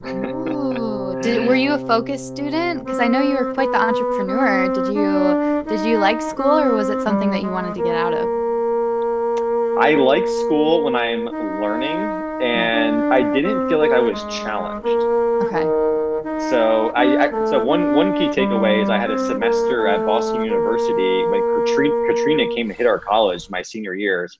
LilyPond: \new Staff \with { instrumentName = "bassoon" } { \time 4/4 \tempo 4 = 85 c1 | c'4 b4 c'4 d'4 | dis'4 c'4 g8 gis8 ais4~ | ais1 |
dis'2 d'4 c'8 ais8 | gis4 ais4 dis4 dis'4 | d'8 a8 d'4 g4 c'8 ais8 | a4 ais2. | }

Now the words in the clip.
Ooh, did, were you a focus student? Because I know you were quite the entrepreneur. Did you did you like school, or was it something that you wanted to get out of? I like school when I'm learning, and I didn't feel like I was challenged. Okay. So I, I, so one one key takeaway is I had a semester at Boston University when Katrina, Katrina came and hit our college my senior years.